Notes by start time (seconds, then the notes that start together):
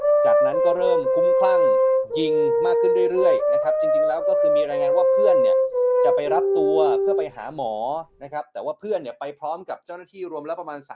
0.00 D5
0.51 C5
0.78 B4
1.02 C5
2.10 A#4
3.14 C5
3.38 D5
3.62 D#5
4.17 D5
4.70 C5
5.71 B4
6.25 G4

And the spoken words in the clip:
จากนั้นก็เริ่มคุ้มคลั่งยิงมากขึ้นเรื่อยๆนะครับจริงๆแล้วก็คือมีรายงานว่าเพื่อนเนี่ยจะไปรับตัวเพื่อไปหาหมอนะครับแต่ว่าเพื่อนเนี่ยไปพร้อมกับเจ้าหน้าที่รวมแล้วประมาณ